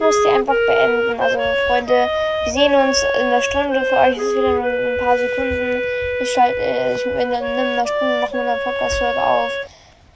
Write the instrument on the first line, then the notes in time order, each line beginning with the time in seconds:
clarinet
0.00 G#4
0.47 A#4
1.18 C5
1.37 C#5
1.86 D#5
2.54 C#5
3.68 C5
4.16 G#4
4.60 B4
7.39 C#5
7.84 D5
8.30 C#5